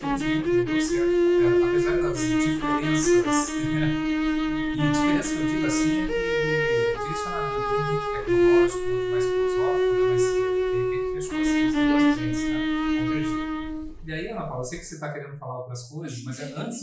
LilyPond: \new Staff \with { instrumentName = "viola" } { \time 4/4 \tempo 4 = 138 cis'8 dis'8 f'8 dis'8 f'2~ | f'4 dis'4 d'8 dis'8 f'8 d'8 | dis'2. d'4 | dis'2 ais'2 |
gis'2. f'4 | fis'1~ | fis'2 dis'4 d'4 | dis'1 | }